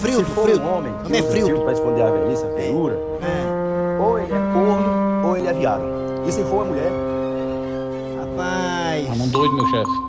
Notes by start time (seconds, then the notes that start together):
0.00 G#3
1.07 D#3
3.20 F3
4.29 G3
5.37 C3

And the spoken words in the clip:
Filtro, Se for filtro. um homem que Nome é usa filtro. filtro pra esconder a velhice, a feiura, É. ou ele é corno, ou ele é viado. E se for uma mulher, Rapaz. Raimundo doido, meu chefe.